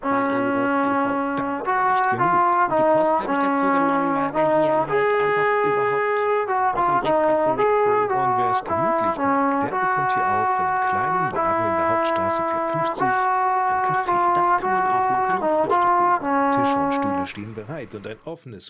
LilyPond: \new Staff \with { instrumentName = "trombone" } { \time 4/4 \tempo 4 = 111 cis'2. fis'4 | f'4 dis'4 cis'2 | dis'4 gis'2. | fis'8 f'8 dis'4 gis'4 fis'4 |
e'4 cis'4 fis'2~ | fis'4 e'2. | fis'2 f'4 fis'4~ | fis'8 dis'8 f'4 cis'2 | }